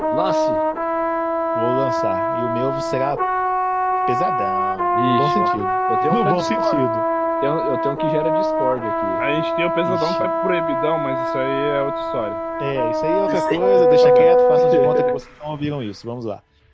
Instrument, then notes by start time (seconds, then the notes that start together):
trombone
0.00 D#4
0.75 E4
3.18 F#4
4.77 F4
5.58 F#4
6.37 E4
7.96 D#4
8.77 E4
12.75 D#4
13.59 B3